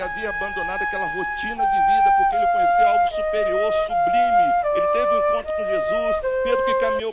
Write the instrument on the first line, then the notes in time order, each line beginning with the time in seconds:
flute
0.00 G#5
1.57 G5
2.32 F5
3.10 D#5
3.88 F5
4.63 D5
5.44 D#5
6.22 C5